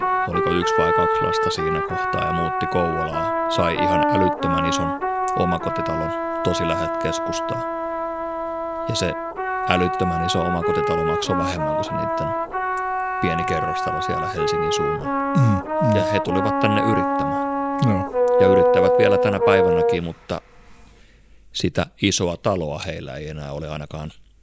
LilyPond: \new Staff \with { instrumentName = "trombone" } { \time 4/4 \tempo 4 = 96 fis'8 g'8 a'4. g'8 fis'4~ | fis'4 e'4 d'4 cis'4 | fis'4 e'2.~ | e'2. fis'4~ |
fis'4 gis'4 cis'8 dis'8 e'4 | fis'2. gis'4 | cis'4 dis'4 cis'2~ | cis'4 b2 ais4 | }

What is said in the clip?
Oliko yksi vai kaksi lasta siinä kohtaa ja muutti Kouvolaa. Sai ihan älyttömän ison omakotitalon tosi läheltä keskustaa. Ja se älyttömän iso omakotitalo maksoi vähemmän kuin se niiden pieni kerrostalo siellä Helsingin suunnalla. Mm, mm. Ja he tulivat tänne yrittämään. Joo. Ja yrittävät vielä tänä päivänäkin, mutta sitä isoa taloa heillä ei enää ole ainakaan